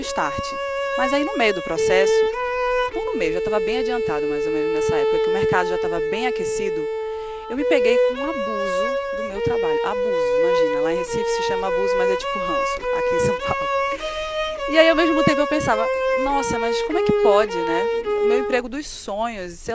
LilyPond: \new Staff \with { instrumentName = "violin" } { \time 4/4 \tempo 4 = 103 cis''2. a'4 | b'4 a'2.~ | a'1~ | a'4 b'4 cis''2 |
ais'4 b'2 ais'4 | b'4 cis''4 b'4 cis''4 | dis''4 cis''2 c''4 | ais'4 gis'4 ais'4 gis'4 | }